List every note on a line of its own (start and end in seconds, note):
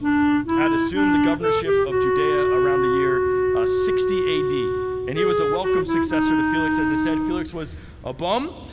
0.00 0.43 D4
0.43 0.90 E4
0.91 1.38 D4
1.39 1.63 A4
1.64 1.87 G4
1.87 5.12 F#4
5.12 5.59 G#4
5.60 5.83 F#4
5.84 6.06 E4
6.06 7.47 D#4